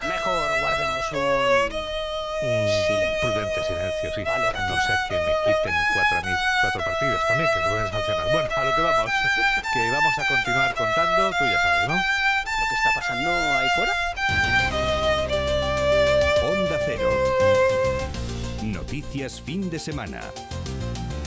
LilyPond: \new Staff \with { instrumentName = "violin" } { \time 4/4 \tempo 4 = 106 e''2 cis''4 dis''4~ | dis''2.~ dis''8 e''8 | fis''4 dis''4 gis''4 fis''4 | e''2 dis''4 e''4 |
g''4 a''4 g''8 f''8 e''4 | f''4 g''4 a''4 f''4~ | f''4 g''4 dis''4 d''4~ | d''2 c''2 | }